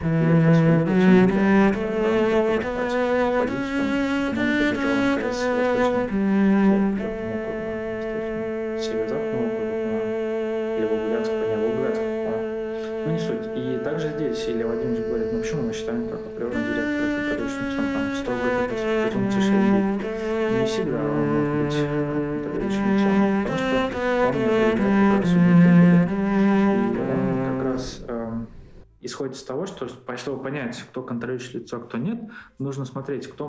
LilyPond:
\new Staff \with { instrumentName = "cello" } { \time 4/4 \tempo 4 = 69 e4 fis8 g8 a4 b4 | cis'4 d'8 cis'8 b4 g4 | a1~ | a1~ |
a2. d'4 | cis'4 b8 a8 g4 a4 | d2 g4 c'8 b8 | a8 g8 f4 g4 c4 | }